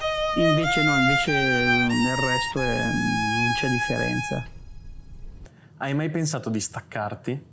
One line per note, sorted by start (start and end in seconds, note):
0.00 0.63 D#5
0.63 1.26 F5
1.27 1.89 G5
1.89 2.52 A#5
2.56 4.46 G#5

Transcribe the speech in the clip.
invece no, invece eh, nel resto è- non c'è differenza. Hai mai pensato di staccarti?